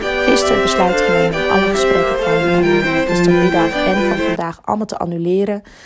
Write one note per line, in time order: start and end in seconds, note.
0.00 0.45 B3
0.00 0.88 G4
0.00 0.65 D5
0.00 0.41 G5
0.41 0.89 C4
0.41 0.85 E5
0.65 1.31 C5
0.87 1.11 D4
0.87 1.32 A4
0.87 1.31 F5
1.11 1.33 C4
1.31 1.53 B3
1.31 2.19 G4
1.31 1.75 D5
1.31 1.73 G5
1.53 1.75 G3
1.73 1.99 C4
1.73 2.63 C5
1.73 2.17 E5
1.99 2.18 A#3
2.18 2.40 A3
2.18 2.40 A4
2.18 2.62 F5
2.40 2.62 F3
2.40 2.84 F4
2.62 2.84 G3
2.62 2.83 A#4
2.62 3.06 G5
2.83 3.07 C4
2.83 3.06 E4
2.83 3.26 C5
3.07 3.52 F3
3.07 3.50 F4
3.07 3.28 A5
3.28 3.51 B4
3.28 4.36 G5
3.50 3.71 A3
3.50 3.72 E4
3.50 3.71 C5
3.71 3.93 B3
3.71 3.95 D4
3.71 3.92 D5
3.92 4.17 G3
3.92 4.17 F4
3.92 4.14 B4
4.16 4.36 A3
4.16 4.36 E4
4.16 4.36 C5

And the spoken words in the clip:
gisteren besluit genomen om alle gesprekken van uh, gistermiddag en van vandaag allemaal te annuleren.